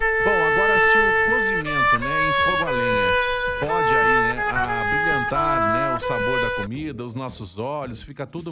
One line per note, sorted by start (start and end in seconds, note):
0.00 1.65 A4
1.65 1.98 D5
2.01 2.65 C#5
2.65 3.65 B4
3.67 4.34 A4
4.36 4.52 G#4
4.54 4.67 F#4
4.67 5.32 G#4
5.32 5.99 E4
6.01 6.67 B4